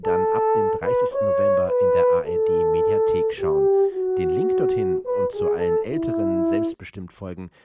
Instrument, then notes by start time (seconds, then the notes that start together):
horn
0.03 A4
0.82 B4
1.11 C#5
1.67 B4
2.24 A4
3.38 G4
3.91 F#4
5.05 B4
5.33 G#4
5.58 A4
5.90 E4